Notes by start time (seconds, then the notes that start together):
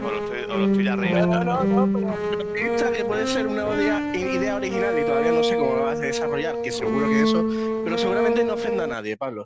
0.00 G#3
0.51 G3
1.03 F3
1.57 G3
2.10 G#3
2.60 A#3
3.14 C4
3.69 D4
4.20 C4
4.70 A#3
6.85 A3
7.89 A#3